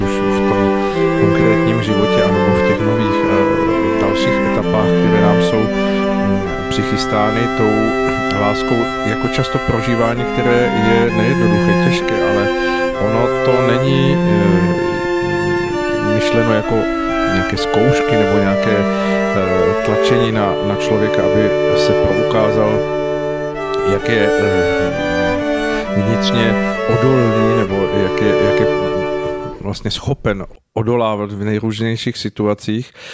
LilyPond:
<<
  \new Staff \with { instrumentName = "violin" } { \time 4/4 \tempo 4 = 65 b'4 c''4 d''8 c''8 b'4 | c''4 d''2 e''4~ | e''2. f''4 | gis''4 g''4 e''4 a''4~ |
a''2~ a''8 g''8 f''4 | e''2 d''2~ | d''4. e''8 fis''4 g''8 fis''8 | e''2 d''2 | }
  \new Staff \with { instrumentName = "violin" } { \time 4/4 g'2 a'4 e'4~ | e'4 a'4 g'2~ | g'2. gis'8 ais'8 | c''1~ |
c''4 d''4 e''4 d''4~ | d''4 cis''4 a'2~ | a'2 d''2~ | d''4 cis''4 a'2 | }
  \new Staff \with { instrumentName = "viola" } { \time 4/4 d'4 e'4 d'2 | c'2 b4 c'4~ | c'1 | f'2 g'4 f'4~ |
f'2 e'4 a'4 | ais'4 a'8 g'8 fis'2~ | fis'4. g'8 a'4 d'4 | b'4 a'8 g'8 fis'2 | }
  \new Staff \with { instrumentName = "cello" } { \time 4/4 g4 e4 fis4 gis4 | a8 g8 f4 g4 c4~ | c2 c'4 gis8 g8 | f4 c'4 c4 f4 |
f'4 d'4 cis'4 d'4 | g4 a4 d2~ | d2 d'8 cis'8 b8 a8 | g4 a4 d2 | }
>>